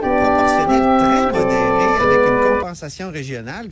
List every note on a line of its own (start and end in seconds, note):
0.00 0.66 B3
0.00 0.65 D4
0.00 1.31 G4
0.00 0.68 D5
0.66 1.31 C4
0.66 1.99 C4
0.66 1.33 E5
1.33 1.98 F#3
1.33 1.98 A4
1.33 2.63 D5
1.98 2.63 G#3
1.98 2.63 B3
1.98 2.63 B4